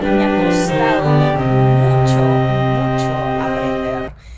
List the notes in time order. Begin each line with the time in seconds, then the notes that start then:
0.00 G3 D4 G4 B4
0.36 F3
0.67 D#3 D#4 C5
1.02 D3 B3 D5
1.35 C3 C4 D#5
3.42 C4